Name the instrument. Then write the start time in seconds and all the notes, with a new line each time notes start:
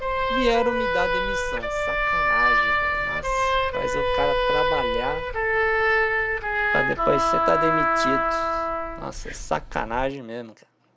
oboe
0.00 C5
0.53 B4
1.62 D5
3.22 C5
3.72 B4
5.33 A4
6.41 G#4
6.96 E4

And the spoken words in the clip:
vieram me dar demissão. Sacanagem, velho. Nossa, faz o cara trabalhar para depois você tá demitido. Nossa, sacanagem mesmo, cara.